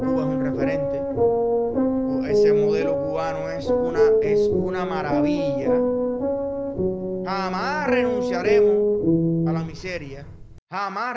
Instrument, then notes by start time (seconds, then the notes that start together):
tuba
0.00 C4
0.60 C#4
1.16 A#3
1.74 C4
2.27 G#3
2.79 C#4
3.66 B3
3.95 A3
4.23 G#3
4.51 F#3
5.08 D4
5.35 C#4
5.65 B3
6.19 C#4
6.77 F#3
7.85 B3
8.43 G#3
9.02 E3